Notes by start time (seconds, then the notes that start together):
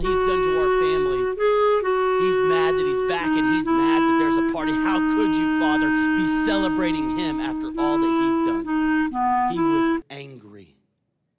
0.02 F#4
1.36 G#4
1.82 F#4
3.19 D#4
3.63 E4
4.57 D#4
7.74 E4
8.63 D#4
9.10 B3
9.53 E4